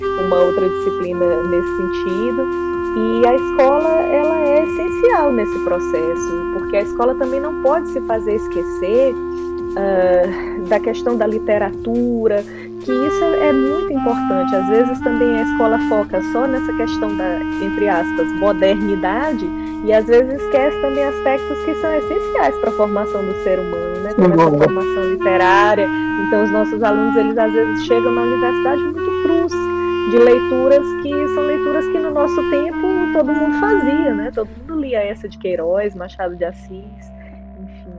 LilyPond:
\new Staff \with { instrumentName = "clarinet" } { \time 4/4 \tempo 4 = 56 g'4 f'2.~ | f'1~ | f'1 | g'4 c'4 d'4 dis'4~ |
dis'2. gis'4~ | gis'2. fis'8 f'8 | dis'4 cis'8 dis'8 f'4 fis'8 f'8~ | f'4 fis'4 f'8 dis'8 d'4 | }